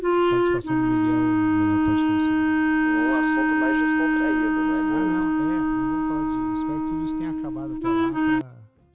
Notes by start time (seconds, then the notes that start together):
0.00 F4
0.63 D#4
7.81 E4
8.11 D#4